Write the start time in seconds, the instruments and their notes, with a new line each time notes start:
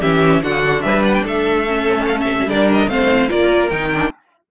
0.00 cello E3, viola C#4, violin G4 E5
0.42 cello D3, viola D4, violin F#4 F#5
0.81 cello G3, violin B4 E5
1.05 violin F#5
1.13 violin G5
1.24 cello A3, violin A4 E5
1.67 viola C#4
2.06 violin F5
2.20 violin E5
2.45 cello G3, viola D4, violin A#4 D5
2.72 violin D#5
2.87 cello A3, viola C4, violin C5 F5
3.28 cello A#3, viola F4, violin A#4 D5
3.69 cello D#3, viola D#4, violin G5
3.94 viola D4